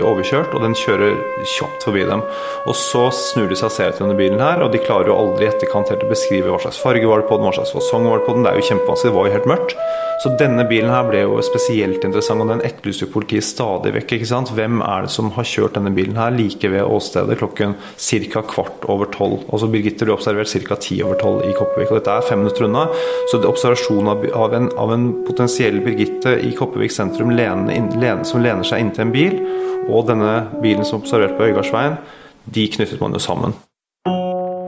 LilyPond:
\new Staff \with { instrumentName = "horn" } { \time 4/4 \tempo 4 = 60 c''2 cis''2 | c''2~ c''8. cis''4 b'16~ | b'4.~ b'16 e''8 dis''8 cis''8 b'8 ais'16~ | ais'8. b'2.~ b'16~ |
b'1~ | b'4 cis''4 b'2~ | b'4 fis'2 e'4~ | e'4 fis'4 e'8 d'8 cis'4 | }